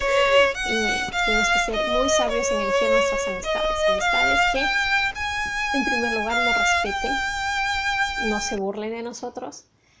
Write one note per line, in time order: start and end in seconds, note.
0.00 0.54 C#5
0.54 1.11 F#5
1.12 1.69 F5
1.73 2.28 D#5
2.28 3.43 C#5
3.43 4.00 D#5
4.00 4.54 F5
4.54 5.11 G5
5.15 6.29 G#5
6.29 6.85 F5
6.85 8.56 G5